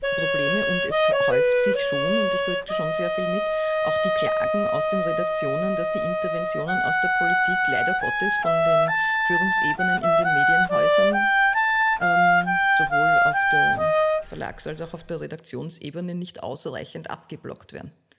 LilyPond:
\new Staff \with { instrumentName = "clarinet" } { \time 4/4 \tempo 4 = 135 cis''2 dis''8 cis''8 b'4 | cis''2 dis''2~ | dis''1~ | dis''2. fis''4~ |
fis''2 gis''4 e''4 | a''2 fis''8 e''8 fis''4 | d''4 g''4 a''4 f''4 | g''4 f''4 g''4 dis''4 | }